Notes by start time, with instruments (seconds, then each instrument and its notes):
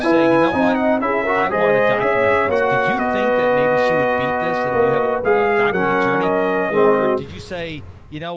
0.00 tuba E4, trombone E4, horn B4, trumpet G#5
0.51 tuba C4, trombone D#4, horn D#5
0.74 trumpet F#5
1.00 tuba C#4, trombone E4, horn G#4, trumpet E5
1.22 trombone F#4, horn A#4
1.50 tuba G#3, trombone G#4, horn C5, trumpet D#5
2.00 tuba C#4, horn C#5, trumpet E5
2.48 tuba A#3, trombone F#4, trumpet F#5
2.97 tuba B3, horn B4, trumpet D#5
4.73 tuba A#3
5.23 tuba G#3, trombone G#4, trumpet F5
5.70 tuba F#3, trombone C#4, horn A#4, trumpet F#5
6.22 trumpet D#5
6.70 tuba G#3, trombone C4, horn G#4
6.99 horn F#4